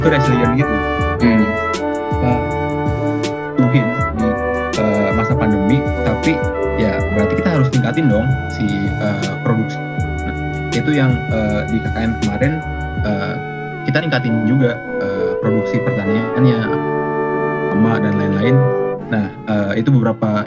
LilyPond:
<<
  \new Staff \with { instrumentName = "trumpet" } { \time 4/4 \tempo 4 = 101 a'4 d''4 e''4 fis''4~ | fis''2 e''4 d''4 | e''4 fis''2 e''4~ | e''4 fis''2.~ |
fis''1~ | fis''1~ | fis''2 e''4. d''8~ | d''1 | }
  \new Staff \with { instrumentName = "horn" } { \time 4/4 fis'8 g'8 a'2.~ | a'2. b'4 | a'2 b'2 | a'1~ |
a'1~ | a'1~ | a'4 b'2 a'4 | fis'2. g'4 | }
  \new Staff \with { instrumentName = "trombone" } { \time 4/4 d'8 e'8 fis'4 e'4 d'4~ | d'2 e'4 fis'4 | e'4 d'2. | cis'4 d'2.~ |
d'1~ | d'1~ | d'2. cis'4 | a2. b4 | }
  \new Staff \with { instrumentName = "tuba" } { \time 4/4 d4 d'4 cis'4 d'4 | d4 d'4 cis'4 b4 | cis'4 d'4 b4 g4 | a4 d2.~ |
d1~ | d1 | d'8 cis'8 b8 a8 g4 a4 | d2. g4 | }
>>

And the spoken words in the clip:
tuh resilient gitu. Hmm. Uh, tuhin di uh, masa pandemi, tapi ya berarti kita harus tingkatin dong si uh, produksi. Nah, itu yang uh, di KKN kemarin uh, kita tingkatin juga uh, produksi pertaniannya sama dan lain-lain. Nah, uh, itu beberapa